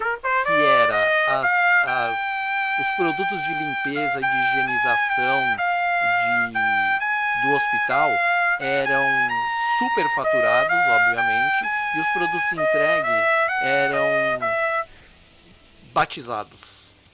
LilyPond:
\new Staff \with { instrumentName = "trumpet" } { \time 4/4 \tempo 4 = 129 ais'8 c''8 d''4 dis''4 f''4 | g''1~ | g''8 f''8 g''4 gis''4 g''4 | f''2 g''4 gis''4~ |
gis''4 f''4. fis''8 gis''4 | ais''2 dis''4 f''4 | g''4 gis''2 dis''4 | e''4 fis''4 dis''4 e''4 | }